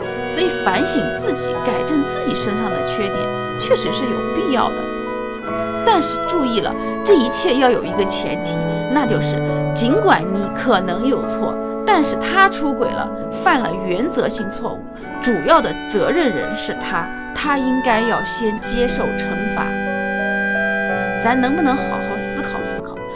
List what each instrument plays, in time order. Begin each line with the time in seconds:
0.00 double bass A#3, horn F#4, clarinet C#5, oboe F#5
1.21 double bass B3, clarinet B4, oboe D#5
2.40 double bass B2
3.60 double bass A3
5.42 double bass G#3, horn E4, oboe E5
6.62 double bass A3, clarinet A4, oboe C#5
7.23 double bass G#3
7.81 double bass F#3, horn D4, oboe F#5
8.42 double bass E3
9.04 double bass D3
10.20 double bass A3, horn C#4, oboe E5
15.01 double bass D4, horn D4, oboe F#5
17.41 double bass F#3, oboe A5
18.61 double bass G3, clarinet B4, oboe G5